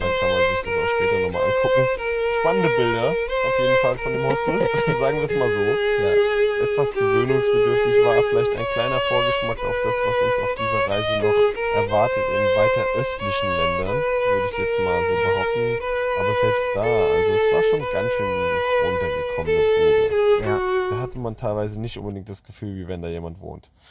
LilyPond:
\new Staff \with { instrumentName = "violin" } { \time 4/4 \tempo 4 = 91 c''4 ais'4 c''4 ais'4~ | ais'4 c''4 ais'2 | gis'2~ gis'8 g'8 gis'4~ | gis'4 cis''4. b'4. |
cis''8 dis''8 gis'8 ais'8 c''2 | cis''4 b'4 ais'2 | b'4. a'4. b'4~ | b'4. a'4 gis'8 fis'4 | }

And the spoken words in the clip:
Dann kann man sich das auch später nochmal angucken. Spannende Bilder auf jeden Fall von dem Hostel, sagen wir es mal so. Ja. Etwas gewöhnungsbedürftig war, vielleicht ein kleiner Vorgeschmack auf das, was uns auf dieser Reise noch erwartet in weiter östlichen Ländern, würde ich jetzt mal so behaupten. Aber selbst da, also es war schon ganz schön runtergekommene Bude. Ja. Da hatte man teilweise nicht unbedingt das Gefühl, wie wenn da jemand wohnt.